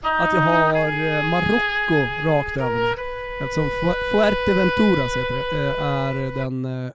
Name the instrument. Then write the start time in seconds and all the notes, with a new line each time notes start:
oboe
0.03 D#4
0.73 G#4
2.59 A#4
2.96 B4